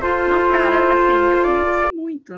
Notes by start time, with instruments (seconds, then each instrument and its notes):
0.00 clarinet F4, bassoon F4, oboe A4, flute C5
0.49 bassoon E4
0.95 bassoon F4
1.43 flute D5